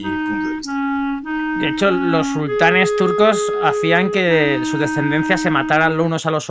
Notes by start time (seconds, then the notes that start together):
0.00 D#4
0.63 C#4
1.22 D#4
1.85 C#4
2.44 G#4
4.26 D#4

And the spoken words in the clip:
punto de vista. De hecho, los sultanes turcos hacían que su descendencia se mataran los unos a los